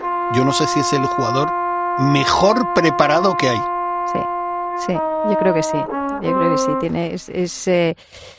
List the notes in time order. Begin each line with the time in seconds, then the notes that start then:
0.00 F4
4.93 D#4
5.90 C#4
6.22 C4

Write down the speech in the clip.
yo no sé si es el jugador mejor preparado que hay. Sí, sí, yo creo que sí, yo creo que sí. Tiene, es, es, eh,